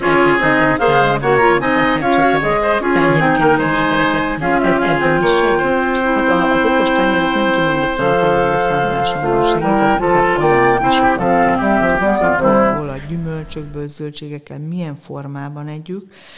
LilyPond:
<<
  \new Staff \with { instrumentName = "flute" } { \time 4/4 \tempo 4 = 150 cis''4 dis''4 f''4 fis''8 ais''8 | gis''4 f''4 dis''4 cis''4 | g''4 gis''2 f''8 e''8 | f''8 g''2.~ g''8~ |
g''1 | f''1 | g''4 a''4 g''2 | f''4 e''4 d''4 c''4 | }
  \new Staff \with { instrumentName = "oboe" } { \time 4/4 gis'2 c''4 cis''4 | dis''4 cis''4. c''8 gis'4~ | gis'8 ais'8 c''2 gis'8 g'8 | gis'4 cis''4 c''2~ |
c''1~ | c''1 | ais'4 a'4 d''4 c''8 g'8 | a'4 g'4. f'8 e'4 | }
  \new Staff \with { instrumentName = "clarinet" } { \time 4/4 f'4 dis'4 gis'4 fis'8 f'8 | dis'4 f'8 fis'8 gis'4 f'4 | dis'2. f'4~ | f'2. e'4~ |
e'1 | a'2. f'4 | e'4 f'2 e'4 | c'2 b4 g4 | }
  \new Staff \with { instrumentName = "bassoon" } { \time 4/4 cis'4 c'4 ais8 gis8 ais4 | c'4 cis'4 gis4 cis'4 | c'8 ais8 gis2 cis'4~ | cis'8 c'8 ais4 c'2~ |
c'1 | f2. a4 | g4 f4 ais4 c'4 | f4 g8 f8 g8 f,8 c4 | }
>>